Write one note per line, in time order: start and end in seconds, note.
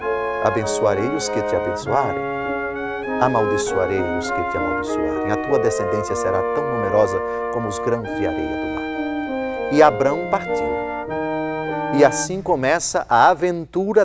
0.00 0.61 A3
0.00 0.61 F4
0.00 1.19 C#5
0.00 0.58 G#5
0.58 1.81 G#3
0.58 0.91 D#4
0.58 1.79 F#5
0.94 1.24 C#4
1.19 1.85 D#4
1.19 1.80 C5
1.81 2.42 C#3
1.81 3.06 C#4
1.81 4.55 G#4
1.81 2.75 F5
2.45 3.05 C#4
2.75 3.02 F#5
3.02 3.35 C4
3.02 3.34 D#4
3.02 3.63 G#5
3.34 3.66 G#3
3.34 3.64 C4
3.65 3.96 A#3
3.65 3.95 C#4
3.65 4.23 F#5
3.95 4.25 C4
3.95 4.25 D#4
4.23 4.55 C#4
4.23 4.87 F4
4.23 4.83 F5
4.55 4.83 D4
4.55 5.46 A#4
4.83 5.44 D#4
4.83 5.14 G#4
4.83 6.06 D#5
5.14 5.75 F#4
5.47 6.07 A3
5.47 6.08 C5
5.78 8.04 F4
6.06 8.04 A#3
6.06 9.27 A#4
6.06 8.03 D5
8.03 10.46 D#4
8.03 8.95 D#4
8.03 9.84 G5
8.95 9.25 D4
9.26 9.56 C4
9.26 10.46 C5
9.56 9.86 A#3
9.84 10.16 G#3
9.84 11.05 F5
10.16 10.45 F3
10.45 11.06 A#3
10.45 11.07 D4
10.45 12.28 A#4
11.07 12.28 D#3
11.07 11.67 D#4
11.07 12.30 G5
11.69 12.30 D4